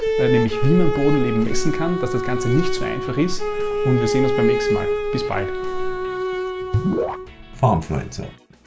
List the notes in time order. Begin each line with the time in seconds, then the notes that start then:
0.00 A4
0.48 G#4
1.48 F#4
3.38 G#4
5.33 F#4